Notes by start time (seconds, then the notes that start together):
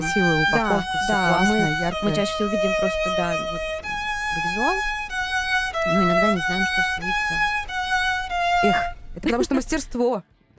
0.00 G5
0.64 F#5
1.91 D#5
3.82 G#5
5.09 F#5
5.73 E5
6.36 F#5
7.01 G#5
7.68 F#5
8.29 F5